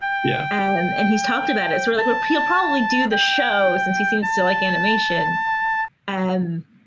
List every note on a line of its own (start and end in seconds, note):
0.00 1.96 G5
1.97 3.09 A5
3.09 4.21 G5
4.21 5.88 A5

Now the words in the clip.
Yeah. Um, and he's talked about it. So we're like, well, he'll probably do the show since he seems to like animation. Um,